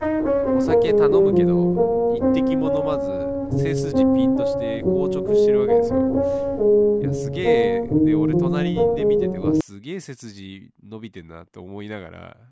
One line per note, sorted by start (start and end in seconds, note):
0.01 0.23 D#4
0.24 0.45 C#4
0.45 0.67 C4
0.69 0.86 A#3
0.86 1.08 G#3
1.11 1.32 G3
1.32 1.75 F3
1.76 2.20 A#3
2.20 2.63 C4
2.63 3.50 C#4
3.51 3.93 C#3
3.93 4.35 C4
4.35 4.79 C#4
4.84 5.26 F#3
5.26 5.67 G#3
5.67 5.89 A#3
5.90 6.12 C4
6.14 6.58 C#4
6.58 7.02 G#3
7.02 7.44 C#3
7.44 7.87 A#3
7.91 8.32 D#3
8.32 8.76 F3
8.76 8.98 A#3
8.98 9.19 G#3
9.19 9.41 F#3
9.43 9.61 D#3